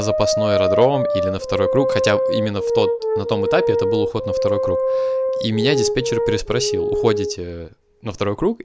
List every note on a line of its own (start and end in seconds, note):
0.00 0.91 D#5
0.91 1.37 D5
1.38 2.53 C5
2.54 3.00 A#4
3.00 3.22 A4
3.22 4.13 A#4
4.15 5.51 C5
5.51 5.97 G#4
5.97 6.43 A#4
6.46 7.37 G#4